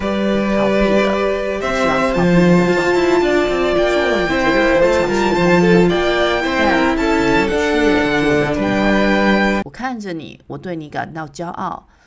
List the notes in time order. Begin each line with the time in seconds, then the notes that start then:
0.00 G3 G4 B4 D5
1.60 C4 C5 E5
2.13 F3 F4 A5
2.68 F4
2.94 E4
3.21 D4 D5
3.48 C4
3.76 A#3 G5
4.28 C4 E4 C5
4.56 A#3
4.80 A3 F4 A5
5.07 G3 A#4
5.34 F3 C5
5.61 A4
5.89 A#3 D5 G5
6.41 C4 E4 C5
6.68 A#4
6.96 C#4 A4 A5
7.47 D4 F#5
8.04 D3
8.55 G3 B4 G5